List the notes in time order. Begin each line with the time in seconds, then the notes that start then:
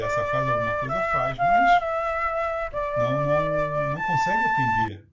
0.00 D5
0.88 E5
1.38 F5
1.79 E5
2.72 D5
3.96 A5